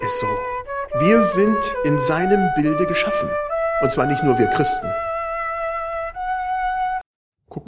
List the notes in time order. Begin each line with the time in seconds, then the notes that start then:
0.00 B4
0.65 C#5
0.91 D5
1.31 C#5
1.74 B4
2.17 F#5
2.64 D5
3.49 E5
3.95 F#5
4.81 E5
6.13 F#5